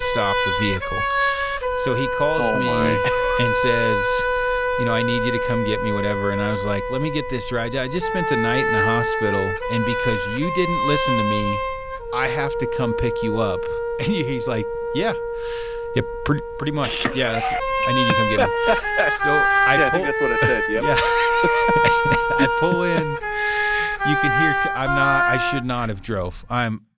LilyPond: \new Staff \with { instrumentName = "oboe" } { \time 4/4 \tempo 4 = 75 b'4 cis''4 b'2~ | b'1~ | b'2 a'2 | b'4 c''2 ais'4~ |
ais'1~ | ais'2 c''4 ais'8 gis'8 | g'4 a'4 ais'2~ | ais'4 gis'4 g'4 f'4 | }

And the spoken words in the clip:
stop the vehicle. So he calls Oh, me and says, you know, I need you to come get me, whatever. And I was like, let me get this right. I just spent the night in the hospital, and because you didn't listen to me, I have to come pick you up. And he's like, yeah. Yeah, pretty pretty much. Yeah, that's, I need you to come get me. So I yeah, I pull, think that's what I said. Yep. yeah. I pull in. You can hear. T- I'm not. I should not have drove. I'm